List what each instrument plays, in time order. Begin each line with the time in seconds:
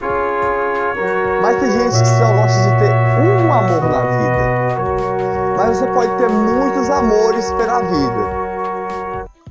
0.01 tuba C#4, trombone F4, horn G#4, trumpet C#5
0.95 tuba F#3, trombone F#4, horn A#4
1.66 horn B4
1.90 tuba A#2, horn C#5, trumpet E5
3.80 tuba B2, horn B4, trumpet D#5
4.75 tuba F#3, horn A#4, trumpet C#5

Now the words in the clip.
Mas tem gente que só gosta de ter um amor na vida mas você pode ter muitos amores pela vida.